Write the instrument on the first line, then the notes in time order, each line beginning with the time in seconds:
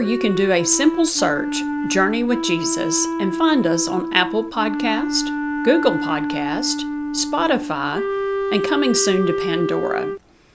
clarinet
0.00 F#4
0.54 E4
1.14 D4
2.27 E4
4.53 D4
7.93 G4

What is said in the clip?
you can do a simple search, Journey with Jesus, and find us on Apple Podcast, Google Podcast, Spotify, and coming soon to Pandora.